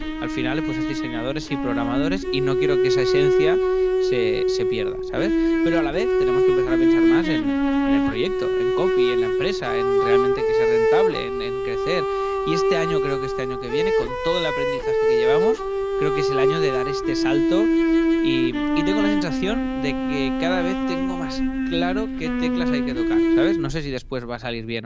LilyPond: \new Staff \with { instrumentName = "viola" } { \time 4/4 \tempo 4 = 81 dis'2 cis'4 fis'4~ | fis'2. e'4 | fis'4 e'8. dis'16 cis'4 fis'4~ | fis'4 g'4 a'4 g'4~ |
g'2~ g'8 a'8 b'4 | a'4 g'2 e'4~ | e'4 d'4 c'2~ | c'2 b4 e'4 | }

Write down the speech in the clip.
al final pues es diseñadores y programadores y no quiero que esa esencia se, se pierda, ¿sabes? Pero a la vez tenemos que empezar a pensar más en, en el proyecto, en copy, en la empresa, en realmente que sea rentable, en, en, crecer. Y este año, creo que este año que viene, con todo el aprendizaje que llevamos, creo que es el año de dar este salto. Y, y tengo la sensación de que cada vez tengo más claro qué teclas hay que tocar, ¿sabes? No sé si después va a salir bien